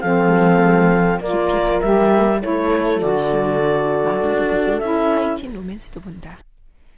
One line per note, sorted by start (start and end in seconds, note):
0.00 1.20 F3
0.00 1.22 C4
0.00 1.20 A4
0.00 1.20 F5
1.20 1.79 A#3
1.20 1.82 F4
1.20 2.40 A#4
1.20 1.80 D5
1.80 2.43 G3
1.80 2.40 G4
1.80 2.40 E5
2.40 3.02 A3
2.40 3.00 E4
2.40 5.41 A4
2.40 3.00 C#5
3.00 4.21 D3
3.00 4.80 F#4
3.00 4.78 D5
4.21 4.81 D4
4.78 5.41 C#4
4.78 5.42 E4
4.78 5.38 E5